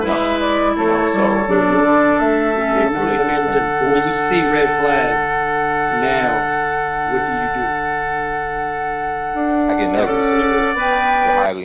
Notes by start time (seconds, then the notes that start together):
0.00 G#3 E4 B4 E5
0.39 D5
0.75 A3 A4 C#5
1.12 G3
1.47 F#3 D4 D5
1.82 D3
2.18 A3 E5
2.55 C#4
2.87 D3 D4 F#5
9.34 D4
10.03 C#4 A4 D5
10.74 B3 B4 G5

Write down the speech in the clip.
know, you know, so it, it let me, really let me. So when you see red flags now, what do you do? I get nervous. I get highly